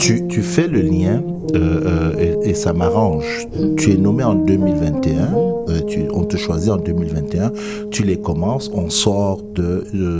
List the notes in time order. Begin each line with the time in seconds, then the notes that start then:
0.00 F3
0.73 D#3
1.04 F3
1.43 D#3
2.12 G#3
2.79 A#3
3.54 D#3
4.23 D#4
4.60 D4
4.93 C4
5.32 A#3
5.66 G#3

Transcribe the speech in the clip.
Tu, tu fais le lien euh, et, et ça m'arrange. tu es nommé en 2021, euh, tu, on te choisit en 2021, tu les commences, on sort de